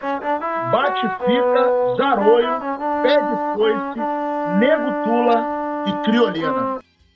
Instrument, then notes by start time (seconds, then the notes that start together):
trombone
0.01 C#4
0.22 D4
0.40 E4
0.82 F#4
1.20 B3
1.97 C#4
2.19 D4
2.41 E4
2.60 C#4
2.79 D4
3.61 C#4
3.97 D4
6.41 C4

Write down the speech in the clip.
Bate-fica, Zaroio, Pé de Foice, Nego Tula e Criolina.